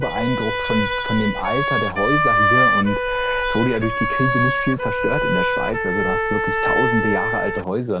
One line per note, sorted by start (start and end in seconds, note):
0.00 1.43 B4
1.43 1.90 C#5
1.95 2.84 D5
2.84 3.80 B4
3.81 4.76 C#5
4.78 5.72 B4
5.72 7.63 A4